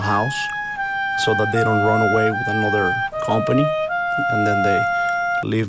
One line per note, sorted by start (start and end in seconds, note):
0.00 0.77 G#5
0.77 1.54 G5
1.54 2.31 F5
2.31 3.09 G5
3.11 3.88 D#5
3.88 5.43 F5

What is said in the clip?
house, so that they don't run away with another company, and then they leave